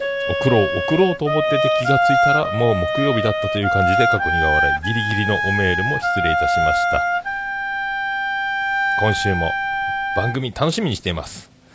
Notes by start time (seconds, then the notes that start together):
0.00 C#5
1.25 D#5
1.84 F5
2.41 D#5
3.62 F5
4.18 G5
4.82 G#5
6.01 F5
7.24 G5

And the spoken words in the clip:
送ろう、送ろうと思ってて気がついたら、もう木曜日だったという感じで過去苦笑い、ギリギリのおメールも失礼いたしました。今週も番組楽しみにしています。